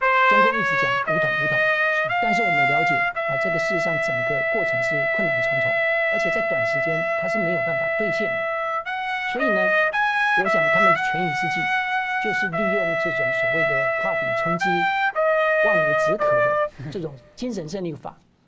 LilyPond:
\new Staff \with { instrumentName = "trumpet" } { \time 4/4 \tempo 4 = 115 c''4 cis''4 dis''2 | f''2 e''2~ | e''1~ | e''1~ |
e''4 fis''4 dis''4 gis''4 | e''4 fis''2. | e''1 | g''4 dis''2 d''4 | }